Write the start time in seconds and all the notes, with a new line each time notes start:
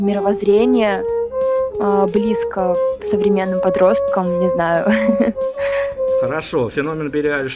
0.00 G4
0.43 G#4
0.87 A#4
1.30 C5
1.71 G#4
2.12 A#4
2.56 C5
2.99 G#4
3.41 C#5
4.22 C5
4.68 C#5
5.35 C5
5.53 C#5
5.96 C5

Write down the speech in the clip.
мировоззрение а, близко современным подросткам, не знаю. Хорошо, феномен Билли